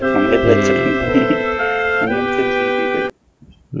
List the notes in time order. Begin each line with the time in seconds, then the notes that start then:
0.00 C4 G4 C5 E5
1.04 B3 A4
1.56 A3 F5
2.06 B3 G4 B4 G5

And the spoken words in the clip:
നമ്മൾ ഇത് വെച്ചിട്ടുണ്ട്. അങ്ങനത്തെ ഒരു രീതിയിൽ